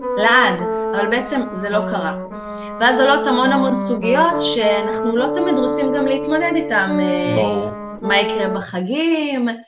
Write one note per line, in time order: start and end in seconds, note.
0.00 0.57 B3
0.58 1.14 A3
1.14 1.70 G#3
1.70 2.27 F#3
2.30 2.86 G#3
2.86 3.42 A3
3.42 3.99 G3
4.00 4.28 F#3
4.28 4.57 D3
4.58 5.15 A3
5.15 6.85 D3
6.85 7.40 D4
7.40 7.97 G#3
8.02 8.59 A3